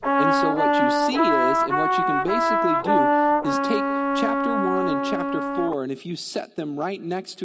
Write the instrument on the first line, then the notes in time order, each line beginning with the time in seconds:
trombone
0.03 C#4
0.56 D4
1.15 E4
1.69 F#4
2.27 E4
2.86 D4
3.43 C#4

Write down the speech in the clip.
And so what you see is, and what you can basically do is take chapter one and chapter four, and if you set them right next to